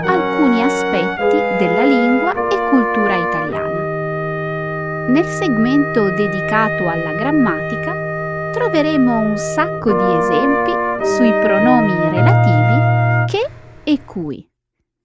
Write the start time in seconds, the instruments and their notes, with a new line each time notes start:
0.00 tuba F#3, horn A#4, trumpet F#5
0.06 trombone C#4
1.18 tuba G#3, trombone G#4, horn B4, trumpet F5
2.33 tuba A#3, trombone F4, horn A#4, trumpet D5
3.48 tuba D#3, trombone G4, trumpet D#5
9.87 tuba A#3, trombone F4, trumpet D5
10.99 tuba G3, trombone D#4, trumpet D#5
11.58 tuba D#3
12.15 tuba A#2, trumpet F5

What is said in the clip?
alcuni aspetti della lingua e cultura italiana. Nel segmento dedicato alla grammatica troveremo un sacco di esempi sui pronomi relativi che e cui.